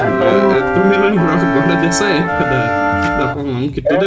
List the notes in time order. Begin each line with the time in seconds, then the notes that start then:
0.00 C4 G4 E5
0.57 D4 F5
1.13 C#4 E4 A4 G5
2.25 D4 F5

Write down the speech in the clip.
Ah, então... é, é, tu me lembrou agora dessa época da, da Fórmula 1, que tudo é...